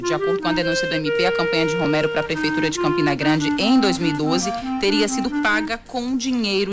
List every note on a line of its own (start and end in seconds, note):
0.00 0.18 F4
0.18 0.39 G4
0.39 0.60 D#4
0.60 1.03 C5
1.03 2.30 A#4
2.31 2.73 D#4
2.73 3.16 F4
3.17 3.38 D#4
3.38 3.58 D4
3.58 3.99 C4
3.99 4.20 D4
4.21 4.40 C4
4.40 4.61 A#3
4.61 4.82 C4
4.85 5.05 D4
5.05 5.26 C4
5.27 5.46 D4
5.46 5.67 D#4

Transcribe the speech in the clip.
De acordo com a denúncia do MP, a campanha de Romero para a Prefeitura de Campina Grande em 2012 teria sido paga com dinheiro